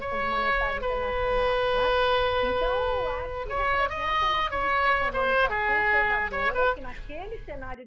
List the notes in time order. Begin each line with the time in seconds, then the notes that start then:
0.00 C#5
0.81 B4
3.49 C#5
3.89 D#5
4.50 C#5
5.13 C5
5.49 G#4
6.31 C#5
6.54 B4